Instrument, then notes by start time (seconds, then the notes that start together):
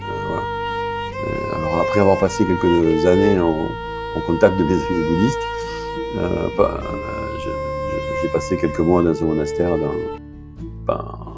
violin
0.00 A#4
1.12 C5
2.26 A#4
2.84 A4
3.38 A#4
6.80 C5
9.05 A4